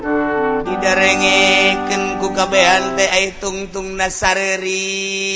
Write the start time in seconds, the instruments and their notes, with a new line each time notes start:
0.00 bassoon D3, clarinet D4, oboe F#4, flute A4
0.34 clarinet C4
0.63 bassoon G2, clarinet B3, oboe D4, flute G4
2.48 bassoon C3, clarinet C4, oboe E4